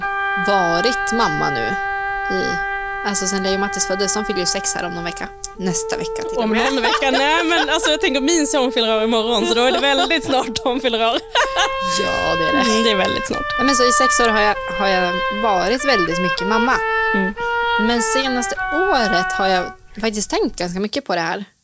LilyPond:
\new Staff \with { instrumentName = "oboe" } { \time 4/4 \tempo 4 = 97 g'1~ | g'1~ | g'4 a'2.~ | a'1~ |
a'2~ a'8 c''4.~ | c''4. d''2 c''8~ | c''4. d''8 c''8 ais'8 a'4 | ais'4 a'8 g'8 fis'2 | }